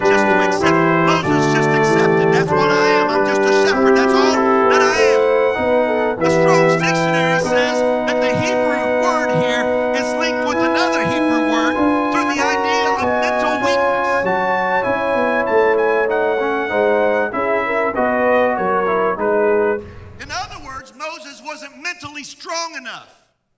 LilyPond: <<
  \new Staff \with { instrumentName = "trumpet" } { \time 4/4 \tempo 4 = 97 b'4 c''4 d''2 | c''4 b'4 g'4 a'4 | fis''2 e''4 g''4 | fis''1~ |
fis''4 gis''2. | ais''4 gis''2 a''4 | gis''4 a''8 gis''8 fis''2 | e''4 dis''4 cis''4 b'4 | }
  \new Staff \with { instrumentName = "horn" } { \time 4/4 g'2 fis'4 g'4 | a'4 g'4. fis'8 g'4 | c''4 b'8 a'8 g'4 b'4~ | b'1~ |
b'1 | ais'4 dis''4 cis''2~ | cis''2. c''4 | gis'8 ais'8 b'4 ais'4 gis'4 | }
  \new Staff \with { instrumentName = "trombone" } { \time 4/4 d'4 e'4 a2 | d'2 e'2~ | e'4 dis'4 b4 e'4 | dis'1~ |
dis'4 e'2 f'4 | fis'2 f'4 fis'4 | e'2 dis'8 cis'8 dis'4 | e'4 fis'4. e'8 dis'4 | }
  \new Staff \with { instrumentName = "tuba" } { \time 4/4 g8 fis8 e4 d4 e4 | fis4 g4 c'4. b8 | a4 b4 e2 | b1~ |
b4 e'4 dis'4 d'4 | cis'4 b4 cis'4 fis4 | cis'8 b8 a2 gis4 | cis'4 b4 fis4 gis4 | }
>>